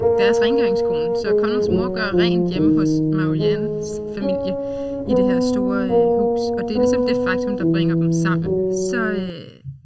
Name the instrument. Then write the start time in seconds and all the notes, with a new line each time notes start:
tuba
0.00 A#3
1.24 G#3
1.70 F#3
2.11 F3
2.55 D#3
3.38 G#3
4.21 C#4
5.09 B3
5.89 A#3
6.75 B3
7.59 E3
8.44 F#3